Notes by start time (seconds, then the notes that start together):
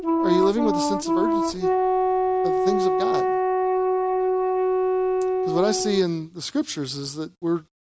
0.00 E4
0.52 D4
1.02 E4
1.55 F#4